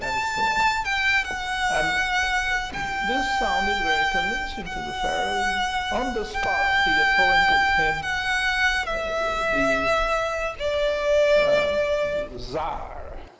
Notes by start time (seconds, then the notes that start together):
0.00 A5
0.85 G5
1.24 F#5
2.73 G5
4.66 F#5
6.33 G5
8.02 F#5
8.85 E5
10.59 D5